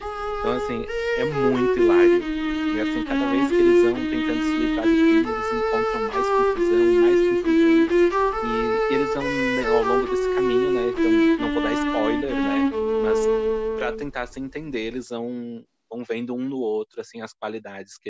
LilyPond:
\new Staff \with { instrumentName = "viola" } { \time 4/4 \tempo 4 = 137 gis'2 ais'4 gis'8 fis'8 | f'4 dis'2 cis'4 | f'4 dis'2 e'4 | a'2 g'4 f'4~ |
f'4 e'4 f'8 g'8 a'4~ | a'4 b'4 a'8 g'8 fis'4~ | fis'4 e'4 d'2 | cis'4 a2. | }